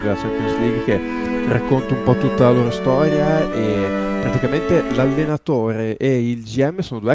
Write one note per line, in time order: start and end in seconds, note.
0.00 0.89 A3
0.00 0.86 C#4
0.00 2.62 E4
0.00 0.88 A4
0.88 1.76 G#3
0.88 1.76 B3
0.88 1.76 B4
1.76 2.63 G3
1.76 3.08 A3
1.76 2.65 C#5
2.63 3.51 F#3
2.63 3.50 F#4
2.63 3.52 D5
3.09 4.42 D4
3.50 4.41 G3
3.50 4.38 B4
3.50 5.29 E5
4.41 5.29 A3
4.41 5.29 C#4
4.41 4.85 A4
4.87 5.29 G4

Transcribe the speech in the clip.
della Champions League che racconta un po' tutta la loro storia e praticamente l'allenatore e il GM sono due